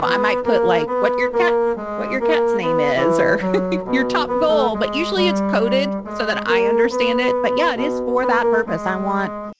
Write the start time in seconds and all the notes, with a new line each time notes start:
0.00 B3
0.44 A#3
0.86 B3
1.32 A#3
1.75 G#3
2.19 A#3
2.61 B3
2.95 E3
3.40 F#3
3.84 B2
4.26 B3
4.47 A3
4.73 G#3
5.15 G3
6.04 G#3
6.46 A#3
6.89 B3
7.74 B2
8.21 B3
8.41 A#3
8.66 G#3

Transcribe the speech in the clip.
know, I mm-hmm. might put like what your cat what your cat's name is or your top goal, but usually it's coded so that I understand it. But yeah, it is for that purpose. I want,